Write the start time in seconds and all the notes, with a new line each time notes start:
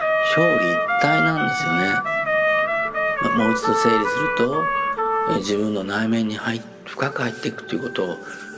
0.00 D#5
0.87 F5
1.36 F#5
2.04 E5
2.25 D#5
2.67 E5
2.93 D#5
3.16 C#5
3.39 B4
3.62 A4
4.04 B4
4.52 C#5
4.97 A4